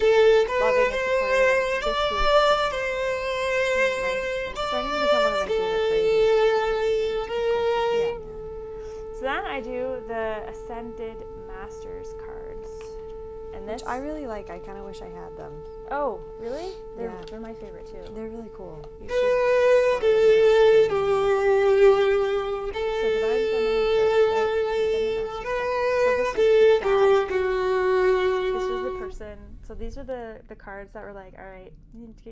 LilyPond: \new Staff \with { instrumentName = "violin" } { \time 4/4 \tempo 4 = 66 a'8 b'8 c''4 d''4 c''4~ | c''4 d''4 a'2 | ais'4 a'2.~ | a'1~ |
a'1~ | a'4 b'4 a'4 g'4~ | g'4 a'2. | b'4 a'8 g'8 fis'2 | }